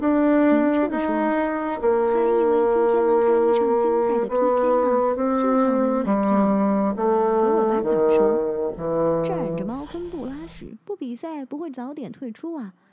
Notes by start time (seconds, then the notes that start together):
0.00 D4
0.90 D#4
1.81 A#3
4.28 B3
5.15 C4
6.05 G3
6.96 A3
7.82 D#3
8.77 E3